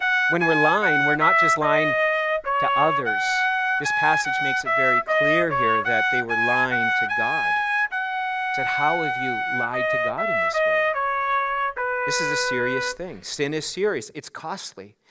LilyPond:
\new Staff \with { instrumentName = "trumpet" } { \time 4/4 \tempo 4 = 148 fis''4 gis''4 fis''4 e''4 | dis''2 cis''4. fis''8~ | fis''4. gis''4 fis''4 e''8~ | e''8 dis''4 cis''4 fis''4 gis''8~ |
gis''8 fis''4 gis''2 fis''8~ | fis''1 | dis''4 e''4 dis''4 cis''4~ | cis''4 b'2. | }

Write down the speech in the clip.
when we're lying, we're not just lying to others. This passage makes it very clear here that they were lying to God. He said, How have you lied to God in this way? This is a serious thing. Sin is serious, it's costly.